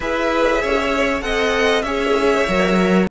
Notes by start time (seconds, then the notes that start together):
0.00 E4 G#4 B4 E5
0.61 C#4 C#5
1.21 C4 A4 D#5 F#5
1.81 C#4 G#4 C#5 E5
2.48 F#3 A#4